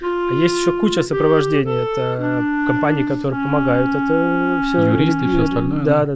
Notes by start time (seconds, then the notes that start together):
0.01 F4
1.09 G4
1.63 A4
2.18 D4
3.27 C#4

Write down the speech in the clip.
А есть еще куча сопровождения. Это компании, которые помогают это все. Юристы и всё остальное, Да, да?